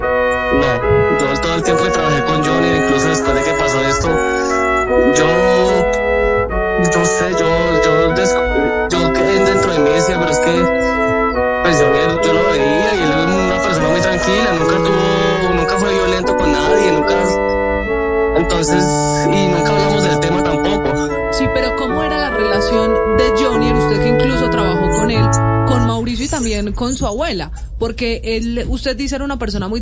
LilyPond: <<
  \new Staff \with { instrumentName = "trumpet" } { \time 4/4 \tempo 4 = 74 dis''4 e''4 cis''4 dis''4 | e''4 fis''8 e''8 dis''4 e''4 | dis''4 e''4 fis''4 e''4 | fis''4 e''4 dis''4 e''8 gis''8 |
fis''8 e''8 dis''4 cis''2 | b'4 e''2 fis''4~ | fis''2 e''4 d''4 | cis''4 b'2 a'4 | }
  \new Staff \with { instrumentName = "horn" } { \time 4/4 b'2 cis''4 gis'4~ | gis'4 fis'2 gis'4 | a'4 b'4. a'8 g'4 | c''8 b'4 a'8 b'2 |
cis''4. b'4. ais'4 | fis'4 b'4 a'2~ | a'2.~ a'8 b'8~ | b'8 a'4. gis'4 e'4 | }
  \new Staff \with { instrumentName = "trombone" } { \time 4/4 fis'4 gis'4 fis'2 | e'4 cis'4 b2 | fis'4 e'4. dis'8 e'4~ | e'8 dis'8 e'4 fis'4 e'8 dis'8 |
cis'4 dis'8 e'16 fis'16 gis'4 fis'8 e'8 | d'2 cis'4 d'4~ | d'2 e'4 fis'8 e'8~ | e'4 fis'8 b8 e'8 d'8 cis'4 | }
  \new Staff \with { instrumentName = "tuba" } { \time 4/4 b4 gis4 ais4 c'4 | cis'4 ais4 b4 gis4 | fis4 gis8 a8 b4 c'8 b8 | a8 b8 c'4 b8 a8 gis4 |
ais4 b4 e4 fis4 | b8 a8 g4 a4 d4~ | d4 d'4 cis'4 fis8 gis8 | a4 d4 e4 a,4 | }
>>